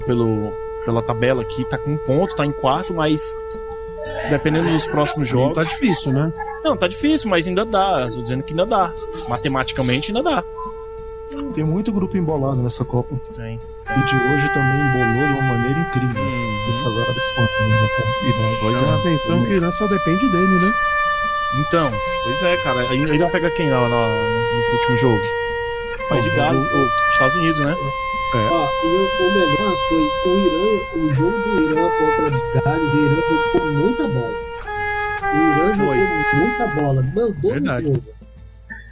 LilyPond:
\new Staff \with { instrumentName = "oboe" } { \time 4/4 \tempo 4 = 52 a'1~ | a'1~ | a'1 | g'2 c''2~ |
c''4 d''2 c''4 | ais'2~ ais'8 c''8 d''4 | c''2. ais'8 a'8 | ais'2 gis'8 g'8 gis'4 | }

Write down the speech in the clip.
pelo, pela tabela aqui. Tá com um ponto, tá em quarto, mas. Dependendo dos próximos Não jogos. tá difícil, né? Não, tá difícil, mas ainda dá. Tô dizendo que ainda dá. Matematicamente ainda dá. Tem muito grupo embolado nessa Copa. Tem. O de hoje também embolou de uma maneira incrível. Uhum. Isso agora desse ponto da Inglaterra. Irã. Pois Chama a é. atenção que o Irã só depende dele, né? Então, pois é, cara. Aí Irã pega quem lá, na- no último jogo? País de Gales, ou Estados Unidos, né? É. Ó, e o, o melhor foi o Irã, o jogo do Irã contra Gales, o Irã jogou muita bola. O Irã Foi. jogou muita bola, mandou Verdade. no jogo.